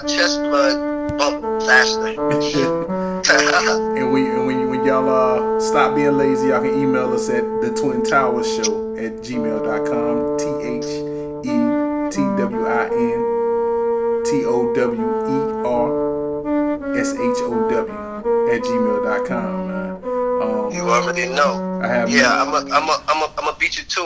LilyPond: \new Staff \with { instrumentName = "bassoon" } { \time 4/4 \tempo 4 = 84 d'2 a4 d8 e8 | fis8 d8 a2.~ | a1~ | a4 d2. |
d'4 g8 a8 ais2~ | ais4 a4 d4 d'8 cis'8 | b8 a8 gis8 ais8 b4 fis4 | b4 f4 fis4 cis4 | }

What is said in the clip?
chest blood bump faster. And when and when you, when y'all uh stop being lazy, y'all can email us at the Twin Towers Show at gmail.com. T H E T W I N T O W E R S H O W at gmail.com, man. Um you already know. I have Yeah, I'm a, I'm a, I'm a, I'm a beat you to